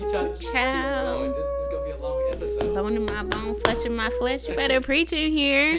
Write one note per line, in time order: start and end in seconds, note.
0.00 0.39 G#4
0.43 0.58 A#4
0.58 0.78 C5
0.79 1.99 C#5
2.00 2.38 C5
2.38 3.18 G#4
3.20 3.40 F#4
3.41 3.60 G#4
3.60 4.00 A#4
4.01 4.41 B4
4.43 4.79 A#4